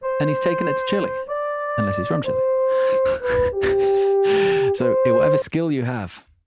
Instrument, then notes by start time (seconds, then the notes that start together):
horn
0.01 C5
1.27 D5
2.24 C5
3.20 B4
3.52 G4
4.78 C5